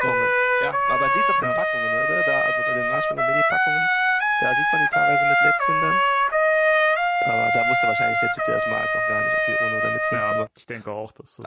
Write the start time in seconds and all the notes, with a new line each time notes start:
0.00 B4
0.72 C#5
1.42 D#5
3.17 E5
3.50 F#5
4.20 G#5
4.92 F5
5.59 C#5
6.31 D#5
6.96 F5
8.37 D#5